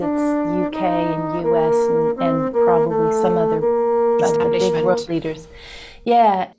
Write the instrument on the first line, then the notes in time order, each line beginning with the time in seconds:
bassoon
0.00 D4
0.71 D#4
1.43 A#3
2.15 C4
2.52 A#3
2.88 A3
3.59 A#3